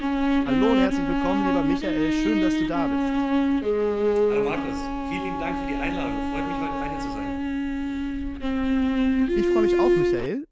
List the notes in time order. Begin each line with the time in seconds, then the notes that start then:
0.00 C#4
0.46 C4
0.89 C#4
1.81 D#4
2.72 C#4
3.62 G#3
4.54 C#4
8.40 C4
9.28 F4